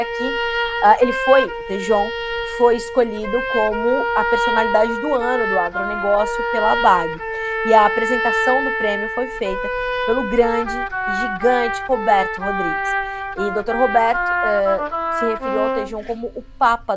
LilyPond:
\new Staff \with { instrumentName = "oboe" } { \time 4/4 \tempo 4 = 121 ais'2 c''4 ais'4~ | ais'2~ ais'8 c''4 ais'8~ | ais'2~ ais'8 a'4 f'8~ | f'8 ais'2 a'4.~ |
a'2. b'4~ | b'4 a'8 g'8 fis'4 g'4 | a'4 g'2 f'8 g'8~ | g'8 f'4 e'16 d'16 e'4 c'4 | }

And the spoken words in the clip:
aqui. Uh, ele foi, o Tejon, foi escolhido como a personalidade do ano do agronegócio pela BAG. E a apresentação do prêmio foi feita pelo grande e gigante Roberto Rodrigues. E Dr. Roberto uh, se referiu ao Tejon como o papa